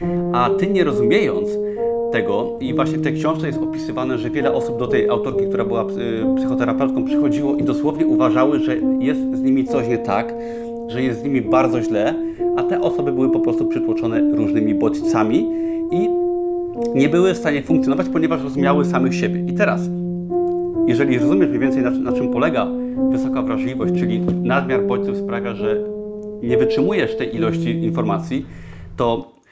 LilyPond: \new Staff \with { instrumentName = "tuba" } { \time 4/4 \tempo 4 = 68 f8 g8 gis4 ais4 dis4 | dis'4 ais8 gis8 g4 c'4 | d'4 dis'4 c'4 ais4~ | ais4 e'4 f'4 e'4 |
d'4 e'4 f'4 ais4 | c'4 f2 f'8 e'8 | d'8 c'8 b4 c'4 f4 | g4 gis4 a4 e4 | }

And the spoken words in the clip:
a Ty nie rozumiejąc, tego i właśnie w tej książce jest opisywane, że wiele osób do tej autorki, która była y, psychoterapeutką, przychodziło i dosłownie uważały, że jest z nimi coś nie tak, że jest z nimi bardzo źle, a te osoby były po prostu przytłoczone różnymi bodźcami i nie były w stanie funkcjonować, ponieważ rozumiały samych siebie. I teraz, jeżeli rozumiesz mniej więcej na, na czym polega wysoka wrażliwość, czyli nadmiar bodźców sprawia, że nie wytrzymujesz tej ilości informacji, to